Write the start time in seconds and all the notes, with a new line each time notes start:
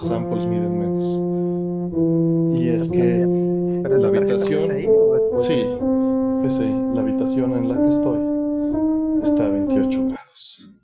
0.01 F3
1.91 E3
2.89 F3
3.85 G3
4.84 A3
5.30 B3
5.80 C4
7.75 D4
8.72 D#4
9.22 D4
9.66 C4